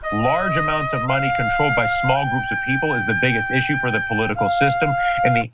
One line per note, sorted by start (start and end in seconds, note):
0.02 1.07 D#5
1.07 2.15 F5
2.15 4.33 G5
4.35 5.44 F5